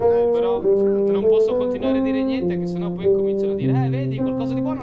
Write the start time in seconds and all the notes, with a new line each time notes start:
0.00 A#3
0.62 G3
1.21 A3
1.48 B3
1.81 C4
2.40 F3
3.02 G3
3.60 C3
4.17 C4